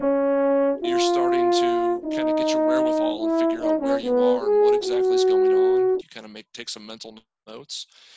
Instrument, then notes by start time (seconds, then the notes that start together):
horn
0.00 C#4
0.81 F4
2.03 D#4
3.18 E4
3.60 D#4
3.79 C#4
4.03 B3
4.41 G#4
4.81 F#4